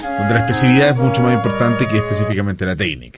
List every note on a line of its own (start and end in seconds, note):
0.00 0.48 C#4
0.00 0.46 C#4
0.00 0.93 G#4
0.00 0.48 F5
0.46 0.94 C4
0.46 0.93 D#4
0.46 0.95 F#5
0.94 1.41 A#3
0.94 1.40 C#4
0.94 2.32 C#5
0.94 1.43 F5
1.41 1.87 G3
1.41 1.87 A#4
1.41 2.32 D#5
1.89 2.32 G#3
1.89 2.32 G#4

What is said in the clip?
donde la expresividad es mucho más importante que específicamente la técnica.